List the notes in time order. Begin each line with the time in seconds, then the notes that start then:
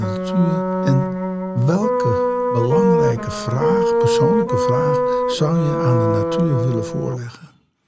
0.00 F#3
1.80 B3
2.68 A#3
3.15 G#3
3.58 A#3
4.45 B3
5.37 E3